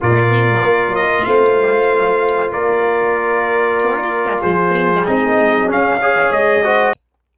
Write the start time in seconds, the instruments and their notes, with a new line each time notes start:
0.00 tuba A#2, trombone F4, horn A#4, trumpet D5
0.61 tuba A#3
0.95 trumpet D#5
1.24 tuba A3, horn C5, trumpet F5
2.52 tuba A#3, horn A#4, trumpet D5
4.41 tuba F3, horn G#4, trumpet C5
5.06 tuba C4, trombone D#4, trumpet D#5
5.68 trombone C#4, tuba C#4, trumpet F5
5.99 trombone G#4, horn C#5
6.31 tuba G#3, trumpet D#5
6.63 trombone F#4, horn C5